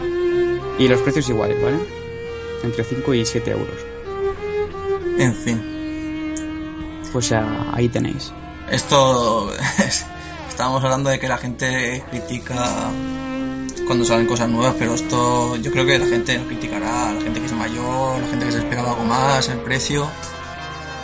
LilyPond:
\new Staff \with { instrumentName = "viola" } { \time 4/4 \tempo 4 = 96 f'4 g'4 gis'4 ais'4~ | ais'2~ ais'8 g'8 gis'8 g'8 | f'8 dis'2. d'8~ | d'8 dis'2.~ dis'8~ |
dis'1 | c'2 f'4 dis'4~ | dis'4 f'4 dis'2~ | dis'4 d'4 ais2 | }